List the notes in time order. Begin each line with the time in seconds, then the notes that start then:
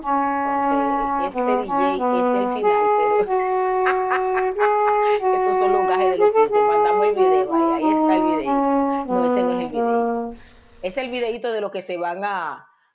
0.00 C#4
1.32 B3
1.66 C#4
1.97 B3
2.61 G#4
3.24 F#4
4.55 G#4
5.18 F#4
6.16 G#4
6.31 A4
6.48 G#4
7.13 F#4
7.46 E4
7.79 D#4
8.41 C#4
9.05 B3
9.70 A#3